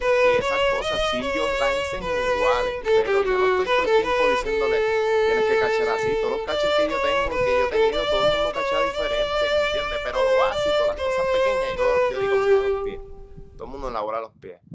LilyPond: \new Staff \with { instrumentName = "violin" } { \time 4/4 \tempo 4 = 148 b'4 cis''4 dis''4 cis''4~ | cis''4 b'2 a'8 g'8 | fis'4 b'8 a'8 b'4 a'4~ | a'1 |
d''4 cis''4 b'4 a'8 d''8~ | d''4 cis''4 d''2~ | d''4 c''4 d''4 c''4~ | c''4 b'4 g'2 | }